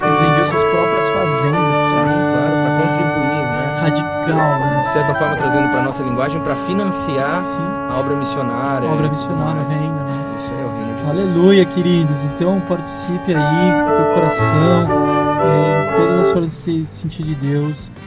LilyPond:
<<
  \new Staff \with { instrumentName = "trumpet" } { \time 4/4 \tempo 4 = 117 d''4 cis''2 d''4 | fis''1~ | fis''8 a''4. g''8 fis''4 e''8~ | e''1~ |
e''1~ | e''1~ | e''2 fis''4 e''4~ | e''4 d''4 e''2 | }
  \new Staff \with { instrumentName = "horn" } { \time 4/4 a'1~ | a'1~ | a'1~ | a'1~ |
a'1~ | a'1~ | a'2.~ a'8 b'8 | a'8 g'8 fis'4 b'4 a'8 g'8 | }
  \new Staff \with { instrumentName = "trombone" } { \time 4/4 fis'4 e'2 d'4~ | d'1~ | d'8 e'8 d'8 e'4 d'4 cis'8~ | cis'1~ |
cis'1~ | cis'1~ | cis'2 d'2 | cis'4 d'2 cis'4 | }
  \new Staff \with { instrumentName = "tuba" } { \time 4/4 d4 a2 d4~ | d2.~ d8 d'8~ | d'8 cis'2 d'4 a8~ | a1~ |
a1~ | a1~ | a2 d'4 a4 | a,4 d4 g4 a4 | }
>>